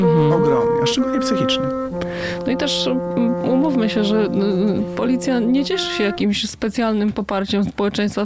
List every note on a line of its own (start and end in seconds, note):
0.00 0.95 A#3
0.96 1.90 C4
1.90 5.69 F3
5.69 6.17 F4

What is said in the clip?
Mhm. Ogromnie, a szczególnie psychicznie. No i też umówmy się, że policja nie cieszy się jakimś specjalnym poparciem społeczeństwa.